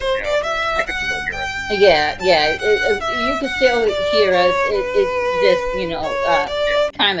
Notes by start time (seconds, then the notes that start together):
0.00 C5
0.24 D5
0.43 E5
0.86 F#5
1.31 G5
2.19 A5
2.39 G5
2.58 F#5
3.00 E5
3.43 F#5
3.88 D5
4.32 C#5
4.71 B4
6.03 C#5
6.47 D5